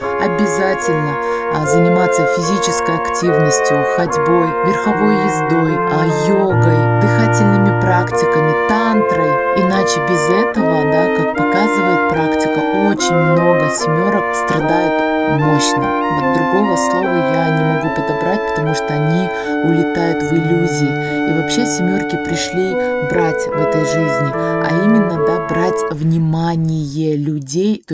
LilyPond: <<
  \new Staff \with { instrumentName = "trumpet" } { \time 4/4 \tempo 4 = 74 cis''2 f''4 cis''4 | dis''4 cis''8 c''2~ c''8 | ais'2 d''4 c''4 | d''4 dis''4 f''4 g''4 |
f''8 dis''8 d''4 g''4 a''8 g''16 ais''16 | a''8 ais''8 g''4 a''4 g''4 | fis''1~ | fis''4 e''4 d''4 cis''4 | }
  \new Staff \with { instrumentName = "horn" } { \time 4/4 gis'4 ais'4 c''4 ais'4 | c''4 ais'2 a'4 | f'2 ais'4 c''4 | ais'4 a'4 ais'2 |
c''4 ais'2. | c''8 d''8 c''8 ais'8 a'2~ | a'1 | b'2 a'8 gis'8 a'4 | }
  \new Staff \with { instrumentName = "trombone" } { \time 4/4 f'1 | fis'4 f'4 fis'4 f'8 dis'8 | d'2 f'2~ | f'4 dis'4 f'4 dis'8 d'8 |
c'4 f'4 dis'4 f'4~ | f'4 e'2. | d'1~ | d'4 e'2. | }
  \new Staff \with { instrumentName = "tuba" } { \time 4/4 cis'4 ais4 a4 ais4 | a4 ais4 dis4 f4 | ais,2 ais4 a4 | ais4 c'4 d'4 dis'4 |
f'4 ais4 dis'4 d'4 | c'2 cis'2 | d'4 d4 d'4. cis'8 | b8 a8 gis4 e4 a4 | }
>>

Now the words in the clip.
Обязательно а, заниматься физической активностью, ходьбой, верховой ездой, а, йогой, дыхательными практиками, тантрой. Иначе без этого, да, как показывает практика, очень много семерок страдают мощно. Вот другого слова я не могу подобрать, потому что они улетают в иллюзии. И вообще семерки пришли брать в этой жизни, а именно, да, брать внимание людей, то